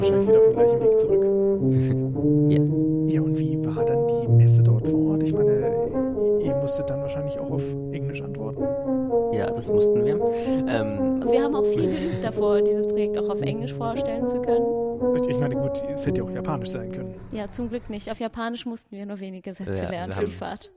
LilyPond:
\new Staff \with { instrumentName = "tuba" } { \time 4/4 \tempo 4 = 112 g8 a8 ais8 a8 g4 c4 | d4 dis2 ais4 | ais,4 dis4 gis8 ais8 c'8 gis8 | cis'2 cis2 |
cis'8 c'8 ais4 gis4 ais8 c'8 | cis'8 c'8 ais8 gis8 fis4 gis4~ | gis4 cis4 cis'8 b8 ais4 | b4 cis'4 fis2 | }